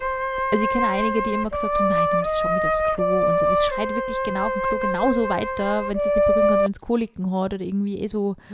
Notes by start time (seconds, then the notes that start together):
0.00 C5
1.51 D5
2.22 D#5
2.97 D5
3.70 C5
5.93 D5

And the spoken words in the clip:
Also ich kenne einige, die immer gesagt haben, nein, nimm das schon mit aufs Klo und so. Es schreit wirklich genau auf dem Klo genauso weiter, wenn es das nicht berühren kannst, wenn es Koliken hat oder irgendwie eh so